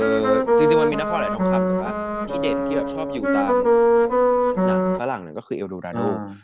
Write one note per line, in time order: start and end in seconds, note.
0.00 0.22 C#4
0.22 0.45 C4
0.46 0.91 A#3
0.91 1.36 G#3
1.38 1.83 F#3
1.83 2.27 G#3
2.27 3.18 C#3
3.22 3.44 C#4
3.45 3.63 B3
3.63 4.08 A#3
4.08 4.54 B3
4.55 4.99 F#3